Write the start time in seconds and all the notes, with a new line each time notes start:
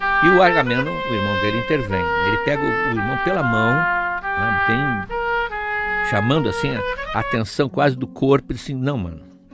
0.00 G4
0.43 A4
0.65 B4
0.84 C5
1.89 A#4
2.53 A4
2.95 G4
3.39 F4
4.21 G4
5.09 A#4
5.49 G#4
6.34 A#4
6.74 B4
6.96 C#5
7.05 D#5
7.19 C#5